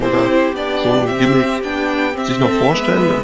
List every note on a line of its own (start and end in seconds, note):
0.00 0.53 C4
0.00 0.55 E4
0.00 2.41 G4
0.00 0.54 C5
0.53 1.07 B3
0.53 1.06 D4
0.53 1.06 D5
1.06 1.60 C4
1.06 1.63 C4
1.06 1.60 E5
1.63 2.17 B3
1.63 2.13 D4
1.63 2.16 G5
2.13 2.67 C4
2.13 2.71 C4
2.13 3.23 E5
2.41 2.68 A4
2.69 3.23 G#3
2.69 3.23 B3
2.69 3.23 B4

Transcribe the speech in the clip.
man da so ein Gimmick sich noch vorstellen.